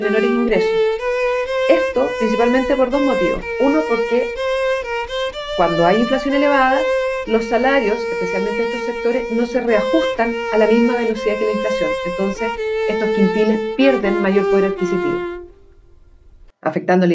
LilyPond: \new Staff \with { instrumentName = "violin" } { \time 4/4 \tempo 4 = 124 g'4 a'4 b'4 c''4 | b'2 c''4 ais'4~ | ais'4 c''4 ais'8 c''8 d''4~ | d''4 c''2 ais'4~ |
ais'1 | c''4 ais'2 c''4~ | c''4. ais'8 a'2~ | a'8 g'8 f'8 g'4 f'4. | }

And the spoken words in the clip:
menores ingresos. Esto principalmente por dos motivos. Uno, porque cuando hay inflación elevada, los salarios, especialmente estos sectores, no se reajustan a la misma velocidad que la inflación. Entonces, estos quintiles pierden mayor poder adquisitivo, afectándole